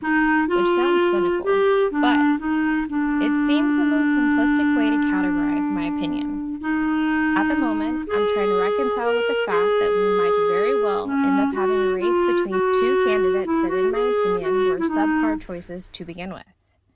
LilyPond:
\new Staff \with { instrumentName = "clarinet" } { \time 4/4 \tempo 4 = 125 dis'4 f'2 g'4 | d'4 dis'4 d'2~ | d'1~ | d'4.~ d'16 dis'2~ dis'16~ |
dis'8. gis'2 ais'4 gis'16~ | gis'2. cis'4 | fis'4 f'4 fis'2 | e'8 fis'8 gis'4 fis'8. e'16 dis'4 | }